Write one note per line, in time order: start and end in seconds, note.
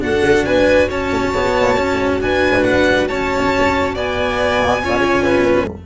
0.00 0.87 D4
0.00 4.82 F#4
0.00 0.45 A4
0.00 0.45 F#5
0.45 0.89 B4
0.45 0.89 G#5
0.89 1.34 C#4
0.89 2.19 C#5
0.89 2.20 A5
1.34 1.77 B3
1.77 2.20 C#4
2.20 3.07 D4
2.20 3.08 B4
2.20 2.64 G#5
2.64 3.07 F#5
3.08 3.95 C#4
3.08 3.94 C#5
3.08 3.95 A5
3.94 4.82 B3
3.94 4.81 D5
3.94 5.67 G#5
4.82 5.67 C#4
4.82 5.67 F4
4.82 5.22 C#5
5.22 5.66 B4